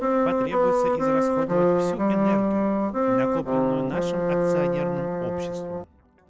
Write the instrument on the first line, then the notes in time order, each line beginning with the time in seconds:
bassoon
0.00 C4
0.50 B3
0.98 C4
1.47 F3
1.97 G3
2.92 C4
3.44 C3
3.91 F3